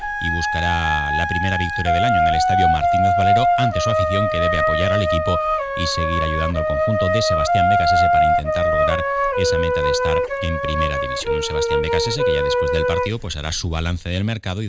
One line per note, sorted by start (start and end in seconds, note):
0.00 1.85 G#5
1.85 2.31 F5
2.31 2.78 F#5
2.78 3.71 F5
3.71 5.58 D#5
5.58 6.52 C#5
6.53 7.46 D#5
7.46 8.40 F5
8.44 8.89 D#5
8.89 9.32 C#5
9.32 10.26 B4
10.28 11.22 C#5
11.24 12.17 A#4
12.17 13.10 B4